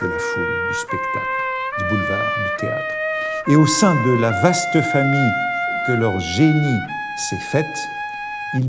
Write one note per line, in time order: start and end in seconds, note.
0.00 0.86 A#4
0.88 1.71 C5
1.71 2.57 D5
2.58 3.43 D#5
3.44 4.29 C5
4.29 6.00 F5
6.00 6.86 F#5
6.87 8.58 G#5